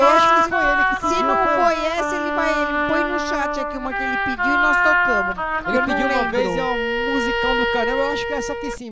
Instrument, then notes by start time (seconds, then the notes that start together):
oboe
0.00 E4
0.51 F#4
1.01 E4
1.96 D4
3.90 G4
4.37 F4
5.36 D#4
5.64 F4
5.87 G4
6.33 A#4